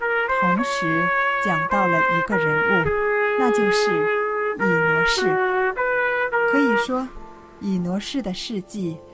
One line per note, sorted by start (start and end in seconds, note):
0.00 0.28 A#4
0.28 0.57 C5
0.57 1.70 C#5
1.70 2.27 C5
2.31 2.85 A#4
2.85 4.58 G#4
4.59 5.17 A#4
5.17 5.75 F#4
5.76 6.31 B4
6.31 6.89 A#4